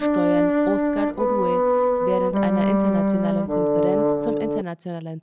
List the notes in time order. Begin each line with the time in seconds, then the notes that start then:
0.00 D4
1.16 B3
2.31 G3
3.46 D3